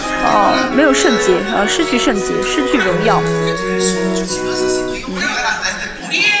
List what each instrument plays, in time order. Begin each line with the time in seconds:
0.00 cello C4, horn D#4, viola D#5, oboe G#5
0.34 oboe F#5
0.69 cello C#4, horn G#4, viola C#5, oboe E5
1.05 cello B3
1.42 cello A#3, horn F#4, oboe F#5
1.78 oboe E5
2.12 cello B3, viola B4, oboe D#5
2.85 cello E3, horn G#4, oboe C#5
3.57 cello F#3, horn F#4, viola A#4
3.92 horn E4
4.25 cello B2, horn D#4, viola F#4, oboe B4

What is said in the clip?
哦没有圣洁呃失去圣洁失去荣耀。嗯